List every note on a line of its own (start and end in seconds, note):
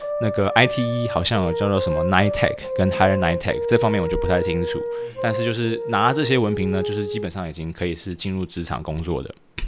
0.00 1.29 D5
1.31 1.72 A#4
1.72 2.15 C5
2.17 2.60 D5
2.60 3.45 C5
3.45 5.15 A#4
5.15 5.58 C5
5.60 6.44 A#4
6.44 7.30 G#4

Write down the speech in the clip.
那个 ITE 好像有叫做什么 NITEC 跟 Higher NITEC，这方面我就不太清楚。但是就是拿这些文凭呢，就是基本上已经可以是进入职场工作的。